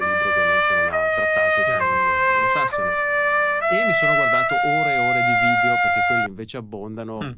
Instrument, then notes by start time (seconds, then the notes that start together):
trumpet
0.00 D5
0.92 D#5
1.80 C5
2.71 D5
3.61 E5
4.49 F5